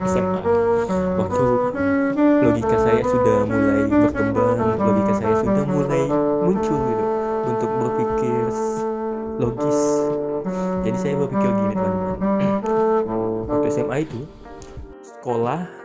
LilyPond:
\new Staff \with { instrumentName = "bassoon" } { \time 4/4 \tempo 4 = 138 fis4 ais4 fis4 b4 | cis'4 d'4 a4 b4 | cis'4 d'8 cis'8 b8 a8 g4 | a8 g8 fis8 e8 d4 a4~ |
a1~ | a2 d2 | fis2 g4 fis4 | g4 a4 a,4 d4 | }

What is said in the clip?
SMA waktu logika saya sudah mulai berkembang logika saya sudah mulai muncul gitu untuk berpikir logis. Jadi saya berpikir gini teman-teman. Waktu SMA itu sekolah